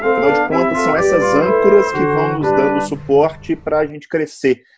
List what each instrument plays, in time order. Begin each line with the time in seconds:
0.00 tuba A3, trombone C4, horn A4, trumpet F5
0.25 tuba B3, trombone D4
0.49 tuba C4, trombone E4, horn G4, trumpet E5
0.73 trombone F4, horn A4
0.96 tuba G3, trombone G4, horn B4, trumpet D5
1.20 trombone F4
1.41 tuba A3, trombone E4, trumpet C5
1.93 tuba D3, trombone F#4, horn A4
2.41 tuba G3, trombone D4, horn G4, trumpet B4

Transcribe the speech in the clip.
Afinal de contas, são essas âncoras que vão nos dando suporte para a gente crescer,